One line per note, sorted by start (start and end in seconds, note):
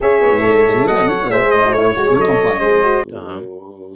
0.00 0.21 C#4
0.00 0.40 G#4
0.00 0.86 C#5
0.00 0.87 E5
0.21 0.43 B3
0.40 0.67 A3
0.40 1.27 A4
0.67 0.86 G#3
0.86 1.28 F#3
0.86 1.07 D#5
0.86 1.30 F#5
1.07 1.29 C#5
1.28 1.71 G#3
1.28 1.64 G#4
1.28 1.74 C5
1.28 1.51 E5
1.51 1.72 D#5
1.64 1.75 F#4
1.71 1.92 A3
1.71 1.96 E4
1.71 2.16 C#5
1.71 2.60 C#5
1.96 2.17 G#3
1.96 2.06 F#4
2.06 2.15 G#4
2.15 2.59 F#3
2.15 2.59 A4
2.15 3.04 D#5
2.59 3.02 G#3
2.59 2.83 G#4
2.59 3.03 C5
2.83 3.04 F#4